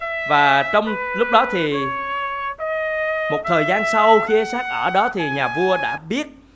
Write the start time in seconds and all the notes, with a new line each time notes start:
0.00 E5
0.85 B4
1.71 C#5
2.58 D#5
3.43 E5
4.27 F#5
5.17 G#5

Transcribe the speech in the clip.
Và trong lúc đó thì một thời gian sau khi Isaac ở đó thì nhà vua đã biết